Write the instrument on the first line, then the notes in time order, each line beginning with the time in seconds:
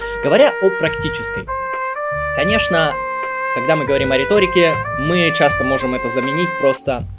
trumpet
0.00 A#4
1.47 C5
1.95 D5
2.90 C5
3.87 B4
4.35 C5
4.84 D5
5.80 C5